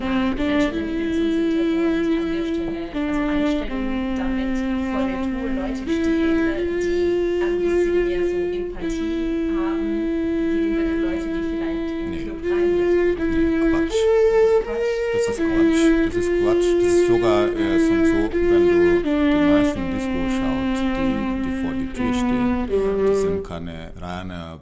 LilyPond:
\new Staff \with { instrumentName = "viola" } { \time 4/4 \tempo 4 = 82 c'8 d'8 e'2. | d'4 c'2. | e'4 f'2. | e'1~ |
e'4 f'4 e'4 a'4 | ais'4 e'4 f'2 | e'4 f'4 d'4 c'4~ | c'2 b4 g4 | }